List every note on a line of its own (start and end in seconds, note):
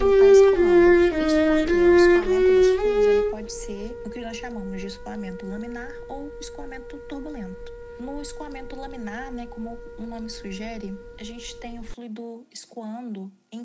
0.00 0.56 G4
0.56 1.11 F4
1.11 1.67 D#4
1.67 2.22 F4
2.23 2.78 F#4
2.78 3.32 G#4
3.32 11.93 A#4